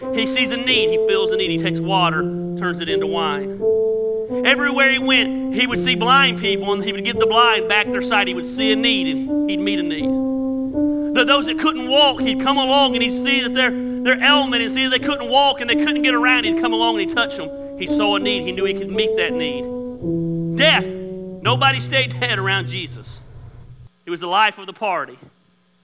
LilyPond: \new Staff \with { instrumentName = "tuba" } { \time 4/4 \tempo 4 = 84 c'4 a4 e4 f4 | g4 a4 b4 c'4 | f4 g4 a4 b4 | c'4 d'4 c'4 d'4 |
dis'4 c'4 b2 | c'4 cis'4 d'4 e'4 | cis'4 d'8 b8 g8 a8 b4 | e4 fis4 b,2 | }